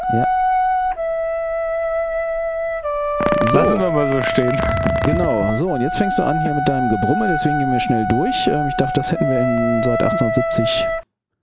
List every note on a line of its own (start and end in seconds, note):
0.00 0.94 F#5
0.95 2.83 E5
2.83 3.75 D5
3.75 5.62 E5
5.66 9.13 F#5
9.13 11.01 E5